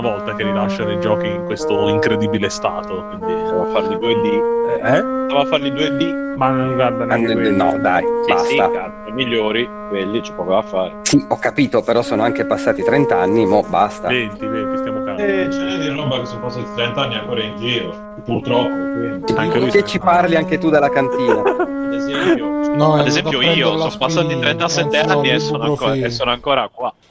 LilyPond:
\new Staff \with { instrumentName = "bassoon" } { \time 4/4 \tempo 4 = 75 gis8 g8 f4 dis4 gis4 | a4 ais4 c'4 cis'4 | c'4 cis'4 ais4 gis4~ | gis2. cis'4 |
ais4 gis4 c'4 cis'4 | gis2. cis'4 | a8 gis8 fis4 b4 cis'4 | d'4 gis4 e4 a4 | }